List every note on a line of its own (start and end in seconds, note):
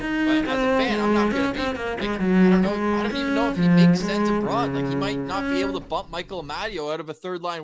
0.00 0.44 D#4
0.45 0.87 C4
0.87 1.31 G#3
1.31 1.53 C#4
1.57 1.75 C4
1.75 1.97 A#3
2.00 2.19 G#3
2.19 2.64 F#3
2.65 3.10 G#3
3.11 3.55 C#4
3.56 4.00 F3
4.01 4.45 G#3
4.45 5.32 C#3
5.32 5.77 C#4